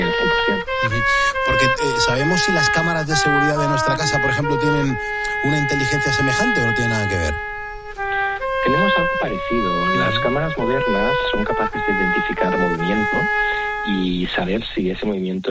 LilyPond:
\new Staff \with { instrumentName = "oboe" } { \time 4/4 \tempo 4 = 136 ais'4. c''8 cis''4 c''4 | ais'4 gis'2 g'4 | dis'4 gis'4 ais'4 gis'4~ | gis'1~ |
gis'2 g'4 c''4~ | c''4 cis''2. | b'2 a'8 gis'4. | a'4 gis'2. | }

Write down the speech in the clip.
el 100%. Ujú. Porque eh, sabemos si las cámaras de seguridad de nuestra casa, por ejemplo, tienen una inteligencia semejante o no tiene nada que ver. Tenemos algo parecido. Las cámaras modernas son capaces de identificar movimiento y saber si ese movimiento